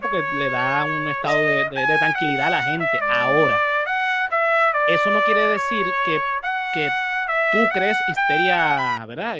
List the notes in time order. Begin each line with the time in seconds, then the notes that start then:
0.01 C#5
1.26 D#5
1.75 G#5
2.14 F#5
2.79 E5
3.00 D5
3.86 F#5
4.31 E5
4.73 D5
5.55 C#5
6.42 F#5
7.28 E5
7.70 F#5
8.16 G5
8.57 F#5
8.78 B5